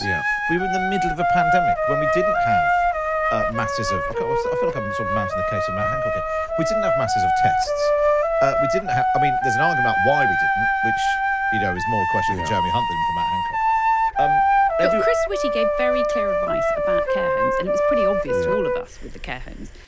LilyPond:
\new Staff \with { instrumentName = "flute" } { \time 4/4 \tempo 4 = 102 gis''4 fis''4 f''4 dis''4 | f''4 dis''4 cis''4 ais'8 b'8 | cis''4 dis''2 e''4 | fis''4 d''4 e''4 fis''4 |
g''1 | a''4 ais''2 a''4 | g''4 e''4 d''2 | e''8 d''8 c''4 d''4 b'4 | }